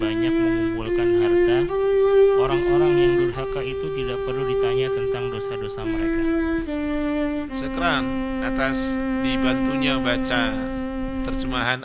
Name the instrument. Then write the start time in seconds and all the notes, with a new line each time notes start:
viola
0.00 E4
0.86 F4
1.69 G4
2.48 F4
3.34 G4
5.83 E4
6.66 D4
7.48 C4